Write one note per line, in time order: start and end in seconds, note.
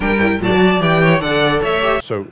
0.00 0.40 G3
0.00 0.18 D4
0.00 0.40 A#4
0.00 0.41 G5
0.20 0.40 E4
0.40 0.80 F#3
0.40 0.79 F#4
0.40 1.02 D5
0.40 0.82 A5
0.79 1.20 E3
0.79 1.19 G4
0.79 1.20 G5
1.02 1.21 C#5
1.20 1.61 D3
1.20 1.81 A4
1.20 1.61 D5
1.20 1.61 F#5
1.61 2.00 A3
1.61 2.00 C#5
1.61 2.00 E5
1.81 2.00 G4